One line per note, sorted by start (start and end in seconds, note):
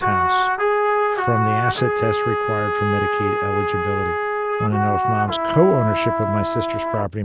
0.01 0.59 F#4
0.59 1.17 G#4
1.17 1.75 F#4
1.76 4.70 G#4
4.71 5.28 F#4
5.28 7.05 E4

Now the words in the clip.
house from the asset test required for Medicaid eligibility? I want to know if mom's co ownership of my sister's property